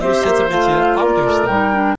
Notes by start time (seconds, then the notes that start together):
0.00 C4 G4 C5 E5
0.24 A#3
0.48 A3 F4 F5
0.97 A#3 A#4 D5
1.24 A3
1.46 G3 D#4 G5
1.73 D4